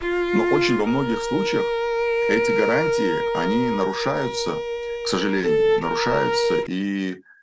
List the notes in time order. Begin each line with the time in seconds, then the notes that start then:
0.01 F4
0.83 A#4
5.42 A4
5.82 A#4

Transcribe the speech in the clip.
Но очень во многих случаях эти гарантии, они нарушаются, к сожалению, нарушаются, и